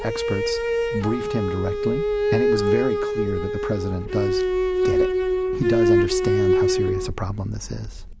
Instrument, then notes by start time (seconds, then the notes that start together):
viola
0.00 A#4
1.01 G#4
4.09 F#4
5.61 F4
6.08 F#4